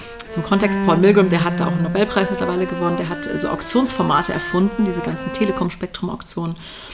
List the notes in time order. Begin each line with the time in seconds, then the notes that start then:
0.00 A#3
0.26 A3
0.50 G3
1.00 F3
2.03 B3
2.54 C4
3.07 D4
3.62 E4
3.86 C4
4.12 F4
4.60 A#3
5.12 C4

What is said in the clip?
zum Kontext, Paul Milgram, der hat da auch einen Nobelpreis mittlerweile gewonnen, der hat äh, so Auktionsformate erfunden, diese ganzen Telekom-Spektrum-Auktionen.